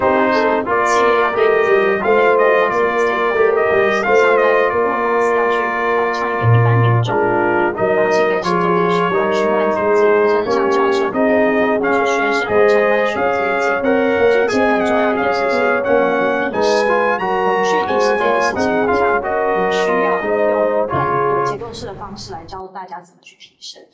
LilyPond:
<<
  \new Staff \with { instrumentName = "trumpet" } { \time 4/4 \tempo 4 = 89 c''4 d''4 dis''4 f''8 dis''8 | d''4~ d''16 dis''8. f''8 dis''8 d''4~ | d''2~ d''8 ais'4 dis''8~ | dis''8 cis''2 c''4 cis''8~ |
cis''8 dis''4 f''4 dis''4 f''8~ | f''8 fis''4 gis''8 fis''8 f''4 fis''8~ | fis''8 gis''4 ais''4 gis''4 fis''8 | f''8 dis''2~ dis''8 cis''4 | }
  \new Staff \with { instrumentName = "horn" } { \time 4/4 g'8 a'8 ais'2 c''4 | ais'2 c''4 ais'4~ | ais'2~ ais'8 f'4 ais'8~ | ais'8 gis'4 ais'4 gis'4 g'8~ |
g'8 gis'2 c''4 cis''8~ | cis''4. dis''4 cis''4.~ | cis''8 b'4 ais'4 c''8 cis''8 gis'8~ | gis'8 ais'4. c''4 gis'4 | }
  \new Staff \with { instrumentName = "trombone" } { \time 4/4 dis'4 f'4 g'4 f'4~ | f'4 g'4 f'2~ | f'2~ f'8 d'4 dis'8~ | dis'8 f'4 dis'2 cis'8~ |
cis'8 dis'4 cis'4 gis'4.~ | gis'8 ais'4 gis'2 cis'8~ | cis'8 dis'8 f'8 fis'4. f'8 dis'8 | f'8 fis'4 f'8 dis'4 f'4 | }
  \new Staff \with { instrumentName = "tuba" } { \time 4/4 c'4 ais4 a8 g8 a4 | ais4 a8 g8 a4 ais4~ | ais4. ais,4 gis4 fis8~ | fis8 f4 g4 gis4 ais8~ |
ais8 c'4 cis'4 gis4 cis'8~ | cis'8 c'8 ais8 c'4 cis'8 b8 ais8~ | ais8 gis4 fis4 gis8 ais8 c'8 | cis'4 fis4 gis4 cis4 | }
>>